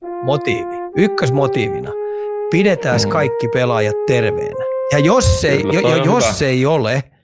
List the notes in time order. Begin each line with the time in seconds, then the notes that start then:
0.02 F4
0.92 G4
1.83 G#4
2.75 A#4
3.62 G#4
4.52 C5
5.46 A#4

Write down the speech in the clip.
motiivi, ykkösmotiivina, pidetään mm. kaikki pelaajat terveenä. Ja jos, ei, Kyllä, jo, jos ei ole,